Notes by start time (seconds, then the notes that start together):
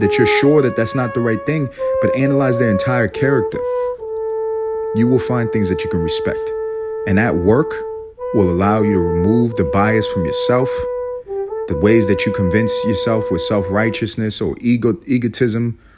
0.00 G#4
0.42 C#5
1.77 C5
2.19 C#5
3.11 A4
3.53 B4
3.98 A4
8.17 B4
8.59 A4
9.49 B4
11.26 G4
11.47 A4
11.69 B4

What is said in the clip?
that you're sure that that's not the right thing, but analyze their entire character. You will find things that you can respect. And that work will allow you to remove the bias from yourself, the ways that you convince yourself with self-righteousness or ego egotism